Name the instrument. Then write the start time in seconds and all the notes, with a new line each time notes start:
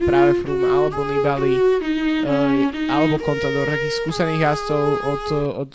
viola
0.00 F4
0.46 F#4
0.91 G#4
1.37 F#4
1.80 D#4
2.26 C#4
2.73 D#4
3.19 A#4
4.09 G#4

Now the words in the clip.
práve Froome alebo Nibali uh, alebo Contador, takých skúsených jazdcov od, od